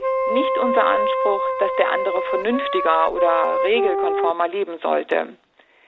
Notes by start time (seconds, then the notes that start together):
0.00 C5
2.49 C#5
3.14 C5
3.70 G4